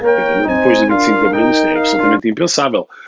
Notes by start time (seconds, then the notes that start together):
0.00 A#3 A#4 C#5 G5
0.43 C4 D#4 C5 G#5
0.88 D4 F4 A#4 F5
1.33 D#4 G5
1.75 F5
1.98 D4 F4